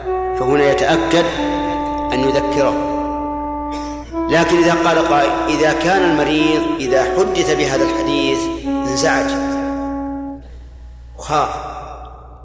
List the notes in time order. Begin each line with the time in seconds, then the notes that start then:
0.00 F#4
0.86 E4
1.31 D4
4.07 E4
5.90 D4
6.34 E4
6.81 F#4
7.70 E4
8.58 C#4